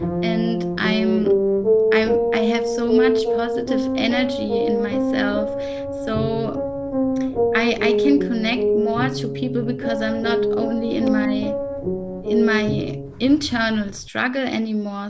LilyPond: \new Staff \with { instrumentName = "tuba" } { \time 4/4 \tempo 4 = 147 f2 fis4 g4 | a4 ais2 a4 | ais4 c'4 cis'4 ais4 | c'4 cis'2 cis4 |
cis'4 c'4 ais4 gis4 | fis4 gis4 cis2 | cis'4 gis4 cis'4 c'4 | cis'4 fis4 gis4 cis4 | }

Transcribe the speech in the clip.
and I'm I I have so much positive energy in myself. So I I can connect more to people because I'm not only in my in my internal struggle anymore.